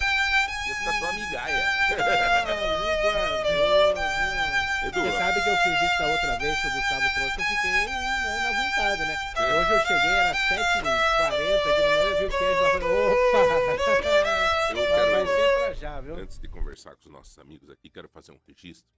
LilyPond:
\new Staff \with { instrumentName = "violin" } { \time 4/4 \tempo 4 = 122 g''4 gis''2 g''4 | f''4 dis''2 d''4 | g''2 f''2~ | f''4 g''2 gis''4 |
g''2. e''4 | f''4 g''8 f''8 e''4 d''4~ | d''4 cis''4 b'2 | cis''8 d''8 e''4 d''4 cis''4 | }